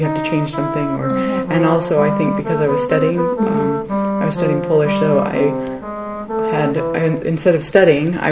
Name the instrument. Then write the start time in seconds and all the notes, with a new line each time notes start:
bassoon
0.00 D#4
0.52 E4
0.99 C4
1.46 F3
1.95 G3
2.43 A3
2.66 B3
2.88 C4
3.15 B3
3.35 A3
3.88 G3
4.34 F3
4.83 G3
5.31 C3
5.80 G#3
6.27 A3
6.74 E3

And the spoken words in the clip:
have to change something or and also i think because i was studying um, i was studying polish so i had I, instead of studying i